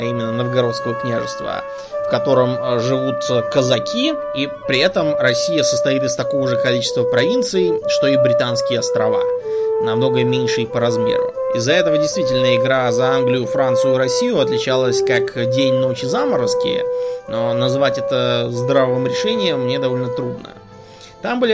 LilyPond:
\new Staff \with { instrumentName = "horn" } { \time 4/4 \tempo 4 = 94 cis''2. d''4~ | d''2.~ d''16 cis''8 d''16~ | d''4.~ d''16 cis''4 b'4 a'16~ | a'16 d''4 cis''8 b'4 a'4~ a'16~ |
a'8. b'4 c''8 d''8. c''4 | b'4 c''4 b'8 a'8 g'4 | c''4 b'2 cis''4~ | cis''4 b'2. | }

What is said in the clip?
именно Новгородского княжества, в котором а, живут казаки, и при этом Россия состоит из такого же количества провинций, что и британские острова намного меньше и по размеру. Из-за этого действительно игра за Англию, Францию и Россию отличалась как день, ночь и заморозки, но назвать это здравым решением мне довольно трудно. Там были